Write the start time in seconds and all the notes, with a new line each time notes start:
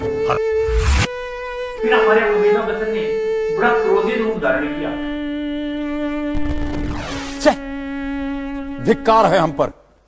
0.00 A4
0.90 B4
1.78 A4
2.19 G#4
2.63 A4
4.40 D4
7.07 C#4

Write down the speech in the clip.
हर फिर हमारे अमिताभ बच्चन ने बड़ा क्रोधित रूप धारण किया। धिक्कार है हम पर।